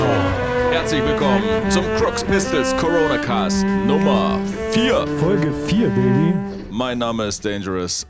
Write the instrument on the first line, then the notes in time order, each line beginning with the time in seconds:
cello
0.00 C#4
0.35 B3
0.81 A3
1.22 G3
1.41 A3
1.62 G3
1.82 A3
2.04 A#3
2.25 G3
2.44 C4
2.85 D4
3.27 G3
4.55 A3
4.94 D3
5.76 G3